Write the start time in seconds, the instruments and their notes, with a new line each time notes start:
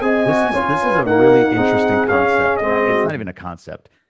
0.00 tuba C4, trombone G#4, horn D#5, trumpet G#5
0.27 trombone F#4
0.52 tuba C#4, trombone F4, horn C#5
0.81 horn B4
1.04 trombone A#3, tuba D#4, horn A#4, trumpet F#5
1.55 tuba C4, trombone D#4, horn G#4
2.08 trombone C#4, tuba C#4, trumpet F5
2.56 tuba G#3, trombone C4, trumpet D#5
2.86 horn F#4